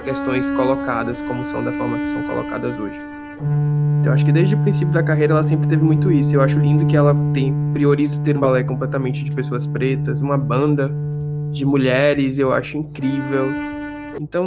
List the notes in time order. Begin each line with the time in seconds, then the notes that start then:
0.00 C#4
1.12 D4
3.40 D3
13.01 D4